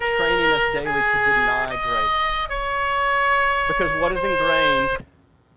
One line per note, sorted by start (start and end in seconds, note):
0.00 0.81 A#4
0.84 1.67 G#4
1.69 2.48 D#5
2.48 4.14 C#5
4.14 4.98 C5